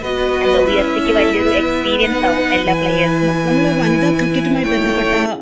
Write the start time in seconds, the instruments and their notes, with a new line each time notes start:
0.00 cello B3, viola F#4, violin B4 D#5
0.66 cello C#4, viola E4, violin E5
1.04 violin A4
1.33 cello B3, violin B4
1.99 viola D#4, violin F#5
2.65 cello E3, viola E4, violin G#5
4.62 cello A3, violin C#5 G5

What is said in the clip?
എന്താ ഉയർച്ചയ്ക്ക് വലിയൊരു എക്സ്പീരിയൻസ് ആവും എല്ലാ പ്ലേയേഴ്സിനും നമ്മൾ വനിതാ ക്രിക്കറ്റുമായി ബന്ധപ്പെട്ട